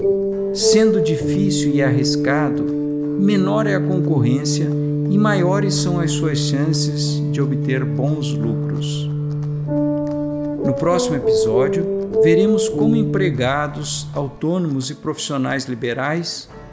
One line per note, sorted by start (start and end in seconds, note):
0.00 0.59 G3
0.59 1.20 A3
1.20 9.67 D3
9.67 10.58 D4
10.61 10.90 C#4
10.90 11.20 B3
11.22 11.50 A3
11.50 12.10 G3
12.12 12.72 A3
12.73 13.33 D3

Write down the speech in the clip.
Sendo difícil e arriscado, menor é a concorrência e maiores são as suas chances de obter bons lucros. No próximo episódio, veremos como empregados, autônomos e profissionais liberais